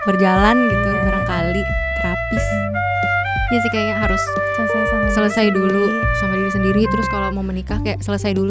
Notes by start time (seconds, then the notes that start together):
0.00 D5
1.29 E5
2.73 F5
3.24 G5
3.47 F5
3.75 E5
4.26 D5
5.29 E5
5.54 D5
6.84 C5